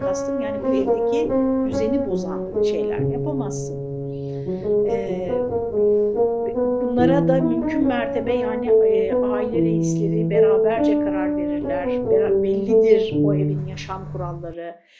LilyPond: \new Staff \with { instrumentName = "tuba" } { \time 4/4 \tempo 4 = 142 cis'4. c'8 ais4 c'4 | cis'4 fis4 gis4 cis4~ | cis2~ cis8 fis8 gis8 ais8 | fis8 b8 ais8 gis4 ais4 b8~ |
b8 e4 e'8 dis'8 cis'4 b8~ | b8 a4 b4 e4.~ | e8 a4 d'2 cis'8 | b8 a8 g4 a4 d4 | }